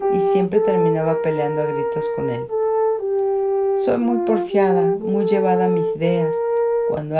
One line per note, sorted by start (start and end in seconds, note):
0.00 0.50 G4
0.51 1.00 A4
1.00 2.49 A#4
2.49 2.99 A4
2.99 3.99 G4
4.00 4.49 F4
4.49 4.99 G4
5.00 6.00 A4
6.00 6.97 A#4